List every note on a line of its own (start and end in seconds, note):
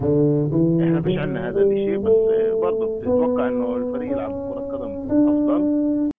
0.00 0.50 D3
0.51 1.02 E3
1.05 1.53 F#3
1.53 2.02 G3
2.02 3.04 A3
3.05 4.06 B3
4.06 5.08 C#4
5.08 6.10 D4